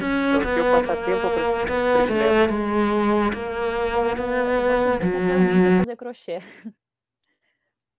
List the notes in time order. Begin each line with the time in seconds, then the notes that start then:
0.00 C#4
0.43 B3
0.84 A#3
1.68 B3
2.08 A3
2.49 G#3
3.33 A#3
4.17 B3
5.02 F#3